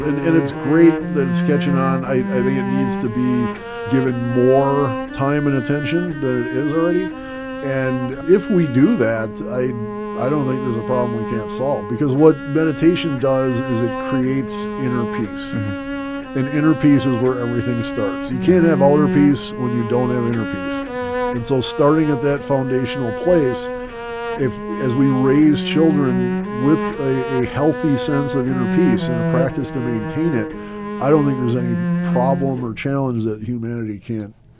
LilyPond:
\new Staff \with { instrumentName = "cello" } { \time 4/4 \tempo 4 = 59 cis8 dis8 f4 g4 gis8 ais8 | c'4 d'4 dis'4 c'4 | cis'4 gis2. | cis'4 c'4 gis4 cis'4 |
c'4 cis'4 fis4 gis4 | cis'8 b8 ais4 b4. ais8 | gis4 fis4 gis8 ais8 b4 | fis8 e8 dis4 gis4 f4 | }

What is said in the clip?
And, and it's great that it's catching on. I, I think it needs to be given more time and attention than it is already. And if we do that, I I don't think there's a problem we can't solve because what meditation does is it creates inner peace. Mm-hmm. And inner peace is where everything starts. You can't have outer peace when you don't have inner peace. Mm-hmm. And so starting at that foundational place, if as we raise children with a, a healthy sense of inner peace and a practice to maintain it, I don't think there's any problem or challenge that humanity can't